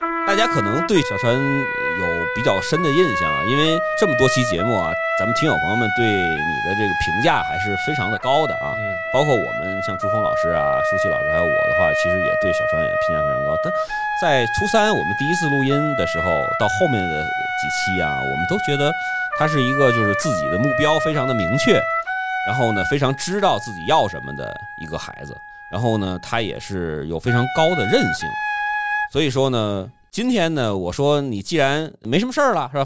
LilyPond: \new Staff \with { instrumentName = "trumpet" } { \time 4/4 \tempo 4 = 66 e'4 b'2 cis''4 | dis''4 e''4 fis''4 gis''4 | fis''4 e''2 dis''4~ | dis''2.~ dis''16 gis''8.~ |
gis''4~ gis''16 e''4 fis''4.~ fis''16~ | fis''4~ fis''16 d''4 dis''4 e''8.~ | e''16 fis''4 gis''2~ gis''8.~ | gis''2 fis''4 gis''4 | }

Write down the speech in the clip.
大家可能对小川有比较深的印象啊，因为这么多期节目啊，咱们听友朋友们对你的这个评价还是非常的高的啊。嗯，包括我们像朱峰老师啊、舒淇老师，还有我的话，其实也对小川也评价非常高。但在初三我们第一次录音的时候，到后面的几期啊，我们都觉得他是一个就是自己的目标非常的明确，然后呢，非常知道自己要什么的一个孩子。然后呢，他也是有非常高的韧性，所以说呢。今天呢，我说你既然没什么事儿了，是吧？